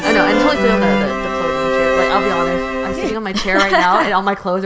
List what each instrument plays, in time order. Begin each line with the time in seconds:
0.00 cello B3, viola D4, violin D5 G5
0.28 violin C5 F5
0.53 cello G3, viola G4, violin B4 E5
0.80 violin F5
1.06 cello C4, violin C5 E5